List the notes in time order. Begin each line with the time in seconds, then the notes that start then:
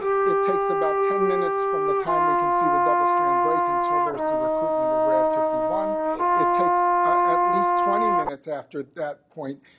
0.00 G4
2.06 F4
4.13 D#4
6.18 F4